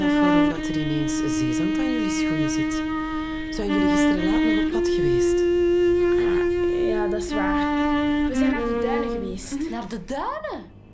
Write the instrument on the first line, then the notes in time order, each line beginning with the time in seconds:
viola
0.00 D4
0.56 D#4
3.67 D4
4.18 D#4
4.70 F4
7.29 D4
8.32 C4
8.56 A#3